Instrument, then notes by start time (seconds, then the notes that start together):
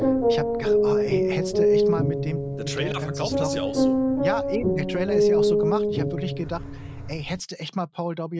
tuba
0.00 C4
0.21 A#3
0.63 G#3
1.09 F#3
1.53 G#3
1.98 C#3
3.30 C#4
3.75 C4
4.17 C#4
4.63 F#3
5.06 G#3
5.96 C#3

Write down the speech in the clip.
ich habe gedacht, oh, ey, hättest du echt mal mit dem. Der mit Trailer verkauft das Story- ja auch so. Ja, eben, der Trailer ist ja auch so gemacht. Ich habe wirklich gedacht, ey, hättest du echt mal Paul W.